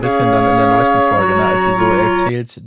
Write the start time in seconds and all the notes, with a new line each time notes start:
0.00 C#4 G#4 C#5 F5
1.16 F#3 F#4 A#5
1.75 F4